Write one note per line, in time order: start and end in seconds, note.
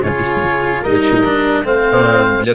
0.00 0.81 C#3
0.00 0.84 F4
0.00 0.81 G#4
0.00 0.83 C#5
0.81 1.64 G3
0.81 1.24 D#4
0.81 1.62 A#4
0.81 1.64 D#5
1.24 1.64 D4
1.64 2.44 A3
1.64 2.44 C4
1.64 2.44 C5
1.64 2.44 F5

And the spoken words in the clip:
Объясни, для чего? А, для